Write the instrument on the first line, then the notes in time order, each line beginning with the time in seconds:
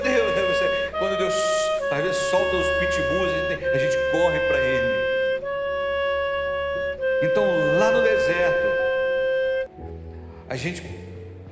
clarinet
0.00 C#5
0.92 D#5
1.80 C#5
3.61 C5
5.41 C#5
6.98 C5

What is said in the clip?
Deus, você, quando Deus às vezes solta os pitbulls, a gente, a gente corre para Ele. Então, lá no deserto, a gente